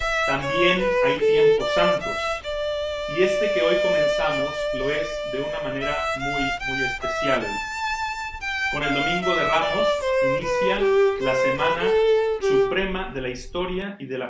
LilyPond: \new Staff \with { instrumentName = "violin" } { \time 4/4 \tempo 4 = 150 e''4 cis''4 b'4 a'4 | d''4 e''4 d''2~ | d''1~ | d''2~ d''8 e''4 f''8~ |
f''8 g''4 e''4 a''4.~ | a''4 g''4 f''4 e''4 | d''4 c''4 b'4 g'4 | c''4 b'8 a'4. g'4 | }